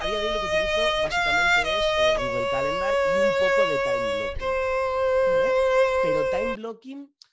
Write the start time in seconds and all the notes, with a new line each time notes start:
0.00 D#5
1.10 F5
1.64 D#5
2.17 C#5
4.40 C5